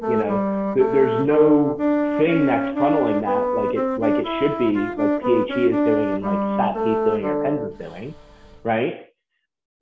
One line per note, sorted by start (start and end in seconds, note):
0.00 0.25 A3
0.27 0.77 G3
0.78 1.26 A3
1.26 1.75 D3
1.77 2.25 D4
2.25 2.73 C#4
2.73 3.23 D4
3.24 3.74 B3
3.74 3.99 C4
4.00 4.23 D4
4.23 4.72 E4
4.73 4.97 F4
4.97 5.21 D4
5.21 5.46 B3
5.48 5.70 C#4
5.70 6.20 D4
6.21 6.71 G3
6.73 7.20 A3
7.20 7.69 D3